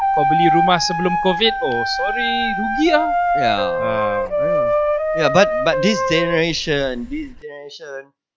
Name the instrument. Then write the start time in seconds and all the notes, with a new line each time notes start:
flute
0.00 G5
0.69 G#5
1.43 G5
2.84 F5
3.56 C5
4.29 D5
4.97 D#5
5.70 C5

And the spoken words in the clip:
Kau beli rumah sebelum COVID, oh sorry, rugi ah. Yeah. Ah. Yeah. Yeah, but but this generation, this generation,